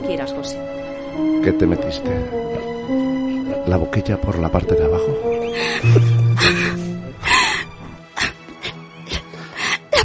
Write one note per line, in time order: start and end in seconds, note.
0.00 1.14 C#4
1.14 1.72 D#4
1.74 2.03 C#4
2.03 2.30 B3
2.30 2.87 A#3
2.87 3.45 C4
3.46 4.63 C#4
4.65 5.21 A3
5.21 5.79 A#3
5.82 6.40 A#2
6.40 6.98 F3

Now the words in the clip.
quieras, José. ¿Qué te metiste? ¿La boquilla por la parte de abajo? La